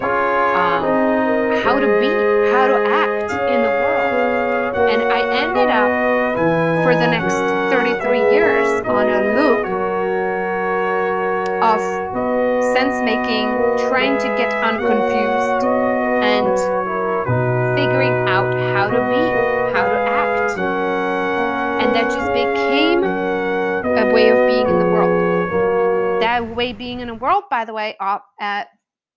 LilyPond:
<<
  \new Staff \with { instrumentName = "trumpet" } { \time 4/4 \tempo 4 = 73 cis''4 dis''2. | f''4.~ f''16 fis''4 dis''4 gis''16~ | gis''8. fis''4 e''4 dis''4 cis''16~ | cis''2~ cis''8. dis''4~ dis''16~ |
dis''4 e''4 fis''4 dis''4 | cis''4 b'2 dis''4 | f''4 fis''2 f''4 | fis''4 dis''4 cis''2 | }
  \new Staff \with { instrumentName = "horn" } { \time 4/4 gis'4. ais'8 c''2 | cis''2~ cis''8. b'4~ b'16~ | b'8. ais'4 gis'4 fis'8 gis'8 ais'16~ | ais'2~ ais'8. b'4~ b'16~ |
b'2 cis''4. b'8~ | b'8 ais'8 fis'2 b'4~ | b'4 ais'2 gis'4 | ais'4 fis'4 gis'4 fis'4 | }
  \new Staff \with { instrumentName = "trombone" } { \time 4/4 f'4 dis'4 gis'2~ | gis'4.~ gis'16 fis'2 e'16~ | e'16 dis'8 cis'4 b8 cis'8 dis'8 e'8 fis'16~ | fis'1~ |
fis'4 gis'4 fis'2~ | fis'8 e'8 dis'2 fis'4 | gis'4 cis'2.~ | cis'4 b2 ais4 | }
  \new Staff \with { instrumentName = "tuba" } { \time 4/4 cis'4 c'4 gis2 | cis'4 b8. ais4 b4 e16~ | e8. fis4 gis8 ais8 b4 fis16~ | fis2~ fis8. b4~ b16~ |
b8 ais8 gis4 ais4 b4 | fis4 b,2 b8 ais8 | gis4 fis4 ais8 b8 cis'4 | fis4 b4 f4 fis4 | }
>>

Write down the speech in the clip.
um, how to be, how to act in the world. And I ended up for the next 33 years on a loop of sense making, trying to get unconfused, and figuring out how to be, how to act. And that just became a way of being in the world. That way being in the world, by the way, uh, uh,